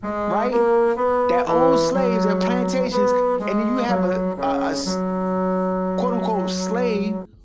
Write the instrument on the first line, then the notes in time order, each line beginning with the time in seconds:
bassoon
0.02 G#3
0.51 A#3
0.96 B3
1.46 E3
1.93 F#3
2.91 B3
3.39 G#3
3.87 F#3
4.36 C#3
4.85 F#3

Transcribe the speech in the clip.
right? That own slaves at plantations, and then you have a, a, a quote unquote slave